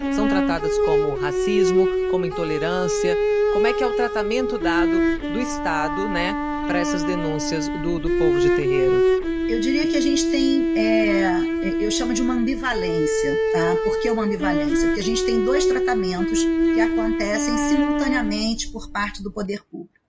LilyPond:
\new Staff \with { instrumentName = "viola" } { \time 4/4 \tempo 4 = 104 cis'4 gis'4 fis'2 | gis'1 | e'4 d'2.~ | d'2 f'4 fis'4 |
e'1~ | e'2 a'2~ | a'4 d'8 e'8 fis'2 | e'2 d'2 | }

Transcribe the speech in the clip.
São tratadas como racismo, como intolerância? Como é que é o tratamento dado do Estado, né, para essas denúncias do, do povo de terreiro? Eu diria que a gente tem, é, eu chamo de uma ambivalência, tá? Por que uma ambivalência? Porque a gente tem dois tratamentos que acontecem simultaneamente por parte do poder público.